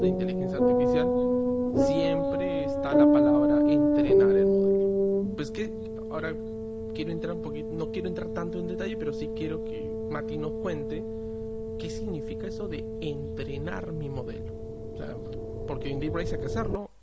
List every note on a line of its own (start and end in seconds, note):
0.00 0.58 F#3
0.58 1.73 B3
1.75 2.91 C#4
2.92 4.07 D4
4.08 5.22 G3
5.22 16.75 A3